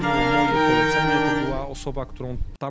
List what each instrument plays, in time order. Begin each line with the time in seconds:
0.00 cello A#3, viola D4, violin A#4 F5
0.52 cello D#3, viola D#4, violin G5
1.05 viola D4